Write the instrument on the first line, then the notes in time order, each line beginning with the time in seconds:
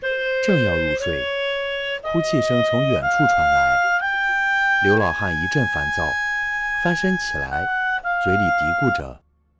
clarinet
0.02 C5
1.00 C#5
2.03 D#5
3.01 F5
4.00 G5
4.98 G#5
7.50 F#5
8.03 F5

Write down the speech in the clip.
正要入睡，哭泣声从远处传来。刘老汉一阵烦躁，翻身起来，嘴里嘀咕着